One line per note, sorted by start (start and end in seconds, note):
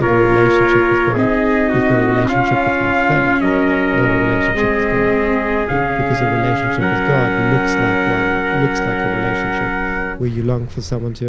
0.00 1.15 A#3
0.00 1.13 F4
0.00 1.13 A#4
0.00 1.14 C#5
1.13 2.27 C4
1.13 2.29 D#4
1.13 1.69 G#4
1.13 2.28 D#5
1.69 2.25 F#4
2.27 3.40 C#4
2.27 4.54 C#4
2.27 3.41 F4
2.27 3.41 F5
3.41 4.53 F#3
3.41 4.57 A#4
3.41 5.67 D#5
4.53 5.67 G#3
4.53 5.67 C4
4.53 6.81 G#4
5.67 6.79 C#3
5.67 10.21 C#4
5.67 6.80 F5
6.79 10.18 F#3
6.79 10.21 A#4
6.79 10.19 F#5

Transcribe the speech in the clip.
of a relationship with God. We've got a relationship with our faith, not a relationship with God. Because a relationship with God looks like one, looks like a relationship where you long for someone to